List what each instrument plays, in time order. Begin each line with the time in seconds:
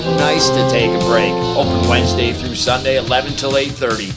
0.00 double bass E3, horn C4, saxophone G4, flute C5
0.42 double bass C3
0.78 double bass F3, saxophone F4, flute A4
1.57 double bass F2, horn A3, saxophone C4, flute F4